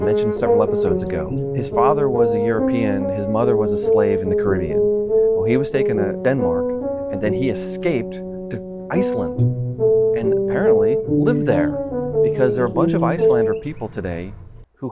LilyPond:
\new Staff \with { instrumentName = "tuba" } { \time 4/4 \tempo 4 = 141 gis4 ais8 gis8 fis4 cis4 | gis4 ais4 c'4 cis'4 | gis4 a4 gis8 fis8 gis4 | a4. gis8 fis4 b4 |
cis'4 fis2.~ | fis4 b4 b,4 a4 | g4 a4 d4 d'8 cis'8 | b8 a8 gis8 fis8 e4 a4 | }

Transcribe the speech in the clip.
mentioned several episodes ago. His father was a European, his mother was a slave in the Caribbean. Well, he was taken to Denmark and then he escaped to Iceland and apparently lived there because there are a bunch of Icelander people today who